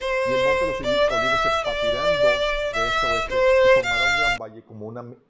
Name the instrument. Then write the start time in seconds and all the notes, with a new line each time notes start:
violin
0.00 C5
0.83 D5
1.10 E5
1.64 D5
2.73 E5
3.30 C5
3.83 F5